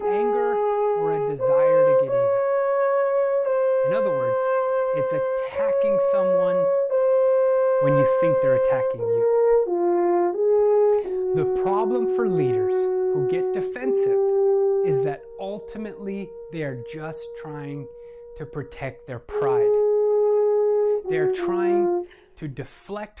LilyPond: \new Staff \with { instrumentName = "horn" } { \time 4/4 \tempo 4 = 87 gis'2 c''4 cis''4~ | cis''4 c''2. | cis''2 c''2~ | c''4 ais'4 f'4 gis'4 |
fis'1 | g'2 ais'2~ | ais'1 | gis'2~ gis'8 fis'8 f'4 | }